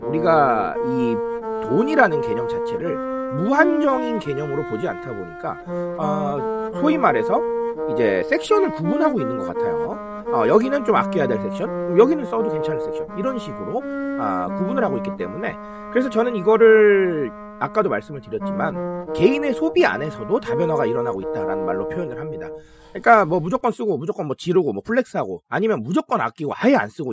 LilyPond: \new Staff \with { instrumentName = "bassoon" } { \time 4/4 \tempo 4 = 85 ais,4 ais4 a4 ais4 | c'4 d'8 dis'8 f'2 | f8 g8 a8 f8 ais4 dis4 | dis'8 d'8 c'8 ais8 gis8 ais8 gis8 g8~ |
g8 f4 dis4 gis4 cis'8~ | cis'8 g4 gis2~ gis8~ | gis2 g8 f8 dis4 | gis4 ais4 dis2 | }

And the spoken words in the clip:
우리가 이 돈이라는 개념 자체를 무한정인 개념으로 보지 않다 보니까 어, 소위 말해서 이제 섹션을 구분하고 있는 것 같아요. 어, 여기는 좀 아껴야 될 섹션, 여기는 써도 괜찮을 섹션 이런 식으로 아, 구분을 하고 있기 때문에 그래서 저는 이거를 아까도 말씀을 드렸지만 개인의 소비 안에서도 다변화가 일어나고 있다라는 말로 표현을 합니다. 그러니까 뭐 무조건 쓰고 무조건 뭐 지르고 뭐 flex하고 아니면 무조건 아끼고 아예 안 쓰고